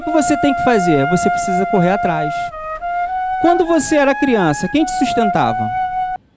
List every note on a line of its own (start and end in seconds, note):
0.00 2.50 F5
2.50 2.78 D#5
2.80 3.06 F5
3.06 3.62 F#5
3.64 4.76 G#5
4.76 5.04 F#5
5.04 5.32 F5
5.32 6.16 F#5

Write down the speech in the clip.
que você tem que fazer? Você precisa correr atrás. Quando você era criança, quem te sustentava?